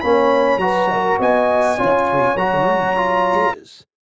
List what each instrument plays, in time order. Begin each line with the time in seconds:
0.00 tuba A#3, trombone C#4, horn C#5, trumpet B5
0.57 tuba F#3, trombone F#4, horn B4, trumpet A#5
0.92 horn A#4
1.19 tuba B3, horn D#5, trumpet G#5
1.77 tuba C#4, trombone F4, horn C#5
2.35 tuba F#3, trombone F#4, trumpet A#5
2.95 trombone F4